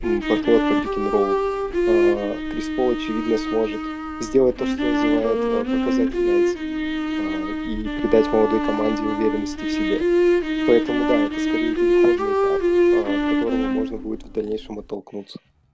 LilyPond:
\new Staff \with { instrumentName = "viola" } { \time 4/4 \tempo 4 = 138 f'8 dis'8 d'4 g'2 | f'4 dis'2.~ | dis'2~ dis'8 c'8 d'4 | ais4 c'4 f'4 dis'4~ |
dis'2 d'2~ | d'2 dis'4 f'4 | dis'4 d'4 dis'4 f'4 | g'4 f'4 d'4 c'4 | }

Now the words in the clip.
партнер по пик-н-ролл. А, Крис Пол, очевидно, сможет сделать то, что называют а, показать яйца а, и придать молодой команде уверенности в себе. Поэтому да, это скорее переходный этап, а, от которого можно будет в дальнейшем оттолкнуться.